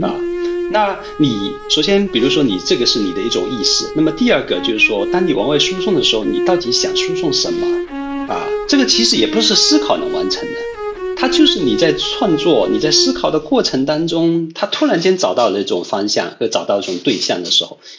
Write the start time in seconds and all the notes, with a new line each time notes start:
0.01 F4
0.81 G#4
2.06 F#4
2.49 G#4
4.52 C#4
4.75 D#4
4.97 F4
5.38 F#4
6.23 F4
6.63 F#4
7.44 F4
7.89 C#4
8.28 G#4
8.70 F#4
8.91 F4
9.12 D#4
9.52 G#4
9.96 F#4
10.35 A#4
10.75 G#4
10.96 F#4
11.17 F4
11.58 F#4
12.01 G#4
12.63 F#4
12.82 F4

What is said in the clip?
啊，那你首先，比如说你这个是你的一种意识，那么第二个就是说，当你往外输送的时候，你到底想输送什么？啊，这个其实也不是思考能完成的。它就是你在创作、你在思考的过程当中，他突然间找到了一种方向和找到一种对象的时候，